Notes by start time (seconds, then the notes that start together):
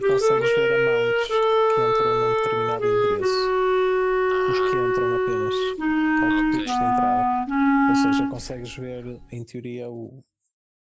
0.00 G4
0.20 A4
0.40 A#4
1.29 A4
2.79 G#4
3.19 F#4
5.77 D#4
6.64 B3
7.46 C#4